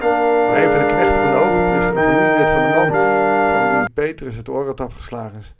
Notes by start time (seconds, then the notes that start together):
0.00 A#3 D4 A#4 F5
0.51 G#3
0.97 G3
1.47 F3
1.93 D#3 D#4 G5
2.88 G3 D4 F5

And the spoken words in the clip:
Maar een van de knechten van de hoge priester, een familielid van de man van wie Petrus het oor had afgeslagen,